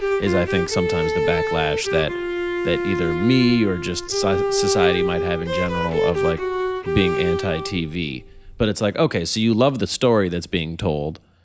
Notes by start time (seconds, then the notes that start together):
0.00 G4
0.25 F4
0.46 G4
0.70 A4
1.84 G4
2.07 F4
4.09 G4
5.46 C5
5.68 B4
5.92 A4
6.14 G4
6.38 F#4
6.85 G4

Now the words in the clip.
is i think sometimes the backlash that that either me or just society might have in general of like being anti-tv but it's like okay so you love the story that's being told